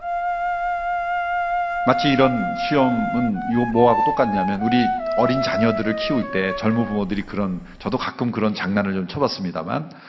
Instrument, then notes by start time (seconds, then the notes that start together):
flute
0.00 F5
3.33 F#5
3.51 G#5
3.73 A5
4.15 G#5
4.58 F#5
4.98 E5
5.80 D#5
6.21 C#5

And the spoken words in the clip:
마치 이런 시험은 이거 뭐하고 똑같냐면 우리 어린 자녀들을 키울 때 젊은 부모들이 그런 저도 가끔 그런 장난을 좀 쳐봤습니다만